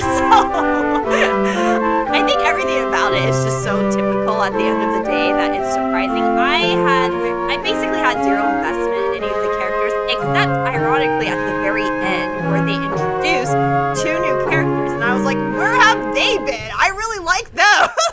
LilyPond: <<
  \new Staff \with { instrumentName = "flute" } { \time 4/4 \tempo 4 = 116 c''4 d''4 e''4 f''8 a''8 | g''8 f''8 e''2 d''4~ | d''8. c''4 d''4 e''4 f''16~ | f''8. c''4 cis''4 dis''4 f''16~ |
f''8. cis''4 dis''2 f''16~ | f''8. g''4 gis''2~ gis''16~ | gis''4 fis''4 f''4 dis''4 | cis''2 c''2 | }
  \new Staff \with { instrumentName = "flute" } { \time 4/4 g'4. a'8 b'4 c''4 | d''4 c''2 b'4~ | b'8. a'4 g'2 f'16~ | f'8. a'4 ais'4 gis'4~ gis'16~ |
gis'8. ais'4 c''2 cis''16~ | cis''16 c''8 ais'4 c''2~ c''16 | cis''4. c''8 cis''4 c''4 | gis'4 ais'4 gis'2 | }
  \new Staff \with { instrumentName = "clarinet" } { \time 4/4 e'4 d'4 g'4 f'8 e'8 | d'8 g'2.~ g'8~ | g'8. e'4 d'4 c'4~ c'16~ | c'8. f'2 dis'4 cis'16~ |
cis'16 dis'8 f'8 g'8 gis'2~ gis'16~ | gis'8. dis'2.~ dis'16 | cis'4 fis'4 gis'4. fis'8 | f'4 dis'2. | }
  \new Staff \with { instrumentName = "double bass" } { \time 4/4 c'4 b4 a8 g8 a4 | b4 c'4 c4 g4~ | g8. a4 b4 c'4 a16~ | a8. f4 ais4 c'4 cis'16~ |
cis'8. ais4 gis2 cis16~ | cis8. dis4 gis4. fis8. | e4 dis4 cis4 gis4 | cis4 g4 gis2 | }
>>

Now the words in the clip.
So I think everything about it is just so typical at the end of the day that it's surprising. I had I basically had zero investment in any of the characters except ironically at the very end where they introduce two new characters and I was like, where have they been? I really like them.